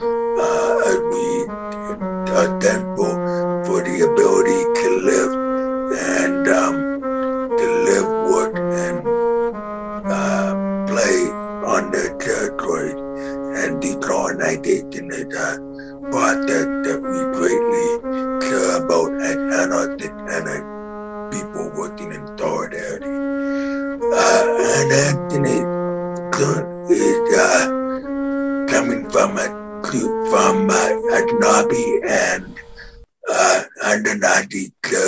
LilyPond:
\new Staff \with { instrumentName = "bassoon" } { \time 4/4 \tempo 4 = 60 ais4. gis8 fis4 f4 | ais4 c'4 cis'4 c'8 ais8 | a8 f8 ais8 gis8 g4 gis4 | cis1 |
cis'4 c'8 ais8 c'4 cis'4 | gis2. cis'4 | ais4 f2 ais8 c'8 | cis'4 gis4 a4 ais4 | }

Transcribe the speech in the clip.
uh, as we are thankful for the ability to live and um, to live, work, and uh, play on their territory and decolonization is a process that we greatly care about as anarchists and as people working in solidarity. Uh, and Anthony is uh, coming from a from uh, Anunnaki and uh, Anunnaki